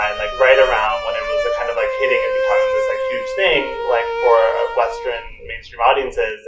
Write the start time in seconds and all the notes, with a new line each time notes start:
0.00 D#5
0.89 D5
1.77 C5
3.52 A#4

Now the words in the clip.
like right around when it was kind of like hitting and becoming this like huge thing, like for Western mainstream audiences.